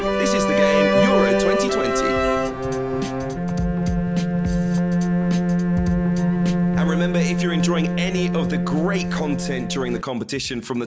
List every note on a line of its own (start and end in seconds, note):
0.00 1.67 G3
0.00 3.34 G4
0.00 1.67 D5
0.06 1.69 B4
1.68 2.51 C4
1.68 10.01 C5
1.68 2.50 E5
2.50 3.34 C3
2.50 10.00 F5
3.34 10.01 F3
3.34 10.01 A4